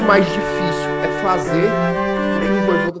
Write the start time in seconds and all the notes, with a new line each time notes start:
0.00 F#3 D4 A4 D5
0.24 D3 F#4
1.45 E3 G4 C5 E5
1.70 F3
1.92 G3 D5
2.17 D4
2.42 G4 B4
2.68 F4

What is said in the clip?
mais difícil? É fazer o que o Voivoda